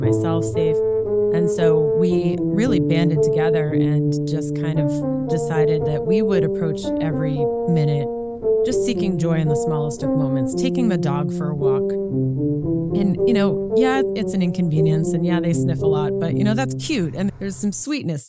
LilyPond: \new Staff \with { instrumentName = "tuba" } { \time 4/4 \tempo 4 = 114 a,4 a4 gis4 a4 | f8 e8 d4 a4 d4~ | d4 d'8 c'8 ais8 a8 ais8 a8 | g4 d'8 c'8 ais2 |
a8 g8 f4 ais4 c'4 | f2 g4 c8 d8 | e8 f8 g4 a8 g8 fis4 | g8 f8 e8 c8 g4 c4 | }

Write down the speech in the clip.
myself safe? And so we really banded together and just kind of decided that we would approach every minute just seeking joy in the smallest of moments, taking the dog for a walk. And, you know, yeah, it's an inconvenience and yeah, they sniff a lot, but you know, that's cute and there's some sweetness